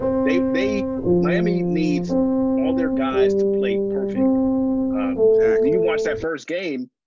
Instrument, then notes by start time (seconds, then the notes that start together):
tuba
0.00 C4
1.04 F3
2.09 C4
3.12 G3
4.15 C4
5.15 A3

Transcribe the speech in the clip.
they they Miami needs all their guys to play perfect. Um, Exactly. You watch that first game,